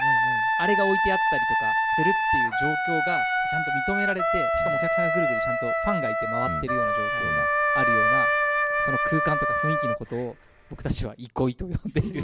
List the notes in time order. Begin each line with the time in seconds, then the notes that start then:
0.00 A5
2.51 F#5
4.17 E5
6.67 D5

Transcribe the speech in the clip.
あれが置いてあったりとかするっていう状況がちゃんと認められて、しかもお客さんがぐるぐるちゃんとファンがいて回ってるような状況があるような、その空間とか雰囲気のことを僕たちは憩いと呼んでいる。